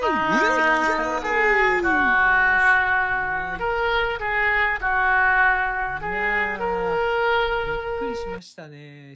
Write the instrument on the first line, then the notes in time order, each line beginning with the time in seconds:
oboe
0.01 D#4
1.22 G#4
1.82 F#4
3.59 A#4
4.19 G#4
4.80 F#4
6.00 G#4
6.59 A#4